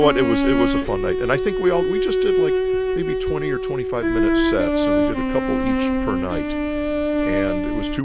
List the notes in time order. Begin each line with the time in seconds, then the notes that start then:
0.00 C#4
0.86 F#4
4.01 E4
4.58 D4
5.13 C4
6.29 D4